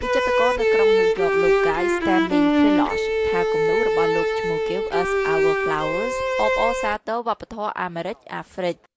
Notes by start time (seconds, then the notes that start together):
0.01 B4
0.57 A4
1.16 G4
1.75 F4
2.01 E4
2.29 D4
2.89 A4
4.91 G4
5.79 C5